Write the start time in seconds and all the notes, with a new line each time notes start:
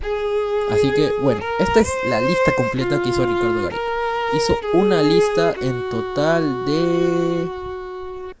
0.03 G#4
1.40 A#4
1.83 C5
2.79 F4
3.70 A#4
4.62 G#4
5.56 F#4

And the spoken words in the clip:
Así que, bueno, esta es la lista completa que hizo Ricardo Gareca. Hizo una lista en total de...